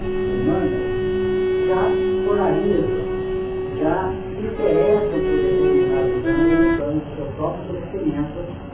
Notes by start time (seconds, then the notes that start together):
0.01 F#4
4.54 G#4
5.11 F#4
6.24 E4